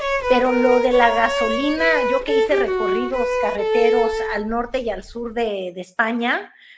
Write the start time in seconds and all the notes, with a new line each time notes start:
0.00 C#5
0.21 B4
0.45 A#4
0.90 C#5
1.77 B4
2.27 A4
2.50 G4
2.66 F#4
3.13 B4
3.57 A4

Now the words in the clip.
pero lo de la gasolina, yo que hice recorridos carreteros al norte y al sur de, España,